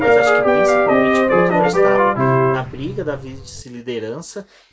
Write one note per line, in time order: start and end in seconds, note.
0.00 0.44 A#3
0.00 0.22 A#4
0.00 1.09 D5
0.00 0.43 F5
0.25 0.42 G#4
0.42 0.87 B3
0.42 1.28 G4
0.42 0.67 G5
0.67 0.88 F5
0.88 1.31 C4
0.88 1.29 D#5
1.10 1.53 C5
1.29 1.73 F3
1.29 1.50 G#4
1.29 1.50 D5
1.50 1.71 D4
1.50 1.63 B4
1.50 1.61 D#5
1.62 1.72 A4
1.62 1.73 F5
1.72 2.16 G3
1.72 1.95 G4
1.72 2.15 B4
1.72 2.18 D5
1.97 2.15 F4
2.15 2.59 C3
2.15 2.59 E4
2.15 2.60 G4
2.15 2.62 C5